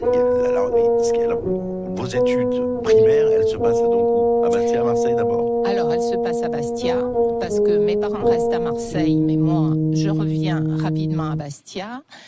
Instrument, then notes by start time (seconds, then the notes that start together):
tuba
0.01 B3
0.70 A#3
1.44 F#3
2.13 B3
2.85 A3
3.59 A#3
6.81 B3
7.13 A#3
7.48 G#3
8.21 A#3
8.91 D#3